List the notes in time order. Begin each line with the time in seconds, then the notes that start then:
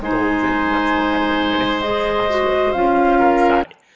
0.00 G#3 D#4 C5 G#5
1.81 G#4 D#5
2.29 F#4
2.72 C#4 F4 F5
3.18 A#4